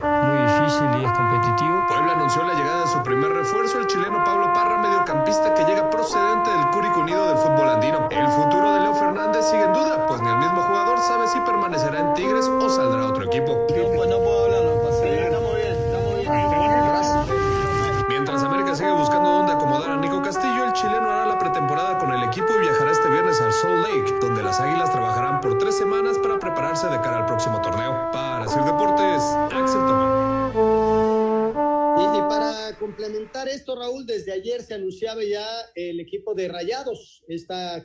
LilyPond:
\new Staff \with { instrumentName = "trombone" } { \time 4/4 \tempo 4 = 59 d'4 f'2 g'4 | f'4 dis'4 f'4 dis'4 | d'4 dis'4 f'4. dis'16 d'16 | c'4 ais2. |
d'4 g'4 cis'8 d'4 cis'8 | fis'2 a'4. g'8 | fis'4 g'4 e'2 | d'4 c'4 a4 d'4 | }